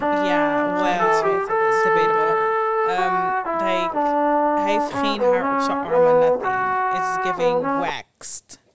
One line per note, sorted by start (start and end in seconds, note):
0.00 0.96 D4
0.99 1.23 A4
1.23 1.47 G4
1.48 2.96 A4
2.96 3.45 F#4
3.45 3.93 E4
3.93 4.91 D4
4.92 5.17 C#4
5.19 5.39 B3
5.39 5.88 C#4
5.89 6.38 B3
6.44 7.37 F#4
7.37 7.61 B3
7.61 7.86 C#4